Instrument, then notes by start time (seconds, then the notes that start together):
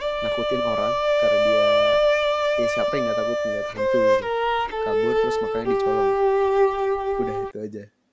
violin
0.00 D5
3.76 C5
4.21 A#4
4.70 A4
5.64 G4